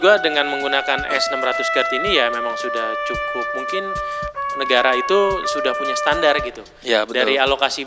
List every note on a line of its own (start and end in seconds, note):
0.00 1.08 F#5
1.08 2.15 E5
2.15 4.33 D5
4.34 5.43 C#5
5.43 6.52 D5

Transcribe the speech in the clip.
gua dengan menggunakan S600 GARD ini ya memang sudah cukup. Mungkin negara itu sudah punya standar gitu. Ya, betul. Dari alokasi